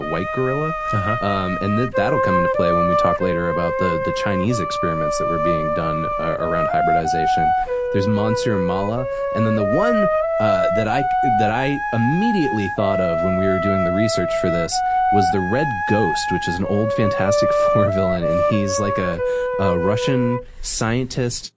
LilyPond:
\new Staff \with { instrumentName = "flute" } { \time 4/4 \tempo 4 = 94 dis''2. c''4 | d''4 c''2 d''4~ | d''2 dis''8 f''8 fis''4 | b'2 cis''4 dis''4 |
e''4 fis''4 gis''2 | e''2. fis''4 | gis''2 cis''4 d''4 | e''8 d''8 cis''4 b'2 | }